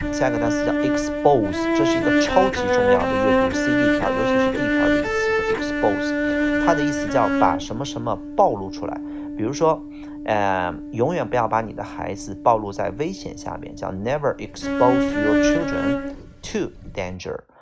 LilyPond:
\new Staff \with { instrumentName = "cello" } { \time 4/4 \tempo 4 = 119 d'2. e'4 | d'8 c'8 b4 c'4 d'4 | c'4 d'4 a'4 d'4~ | d'2 cis'4 d'4~ |
d'1~ | d'1~ | d'1~ | d'4 cis'4 d'4 cis'4 | }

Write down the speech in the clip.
下一个单词叫 expose，这是一个超级重要的阅读 C D 片，尤其是 D 片的一个词汇，expose。它的意思叫把什么什么暴露出来，比如说，呃，永远不要把你的孩子暴露在危险下面，叫 never expose your children to danger。